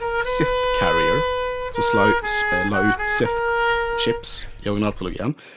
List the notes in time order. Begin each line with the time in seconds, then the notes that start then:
0.00 A#4
0.24 B4
1.74 A#4
2.22 G#4
2.72 F#4
2.97 G#4
3.23 A#4